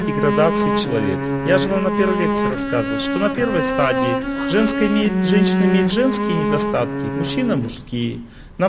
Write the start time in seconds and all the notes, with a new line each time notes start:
0.00 G#3
0.84 C#3
1.69 G#3
2.52 C#4
3.38 C4
4.22 C#4
5.05 F#3
5.90 G#3
6.77 C#3